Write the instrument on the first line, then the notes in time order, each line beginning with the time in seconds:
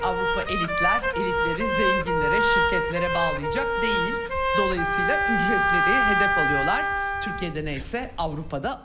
oboe
0.00 A#4
0.45 D#5
0.67 D5
1.02 C5
1.13 A#4
1.59 C5
2.05 A#4
2.94 C5
3.42 A#4
4.29 C5
4.76 G4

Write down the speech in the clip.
Avrupa elitler elitleri zenginlere, şirketlere bağlayacak değil. Dolayısıyla ücretleri hedef alıyorlar. Türkiye'de neyse Avrupa'da